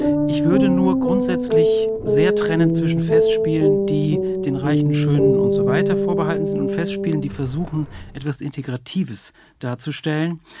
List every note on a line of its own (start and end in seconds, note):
0.00 0.50 D4
0.50 1.01 C4
1.01 1.49 B3
1.49 2.00 A3
2.05 2.56 G#3
2.56 3.08 E3
3.08 3.60 A3
3.60 4.11 G3
4.11 4.62 F#3
4.62 5.14 D3
5.17 7.24 G3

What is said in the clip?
Ich würde nur grundsätzlich sehr trennen zwischen Festspielen, die den Reichen, Schönen und so weiter vorbehalten sind und Festspielen, die versuchen, etwas Integratives darzustellen.